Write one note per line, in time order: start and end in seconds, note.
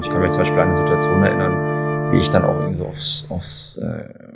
0.00 2.75 D3
0.00 2.75 A3
0.00 2.73 F4
0.00 2.73 D5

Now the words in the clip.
Ich kann mich zum Beispiel an eine Situation erinnern, wie ich dann auch irgendwie so aufs, aufs äh,